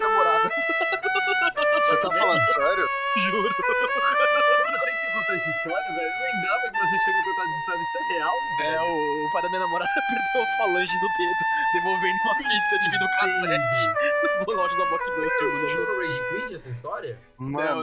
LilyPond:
\new Staff \with { instrumentName = "trumpet" } { \time 4/4 \tempo 4 = 116 a'4 e''4 fis''4 d''4 | e''4 cis''2 b'8 cis''8 | d''4 e''2 fis''4~ | fis''4 a''4 ais''2~ |
ais''2. g''4~ | g''4 a''2. | gis''4 fis''4 e''4 d''4 | cis''4 b'2. | }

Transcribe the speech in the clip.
namorada. Você tá falando sério? Juro. Foi você que me contou essa história, velho? Eu não lembrava que você tinha me contado essa história. Isso é real, velho? É, o, o pai da minha namorada perdeu a falange do dedo, devolvendo uma fita de videocassete na loja da Blockbuster, mano. Contou no Rage Quit essa história? Não, Mano,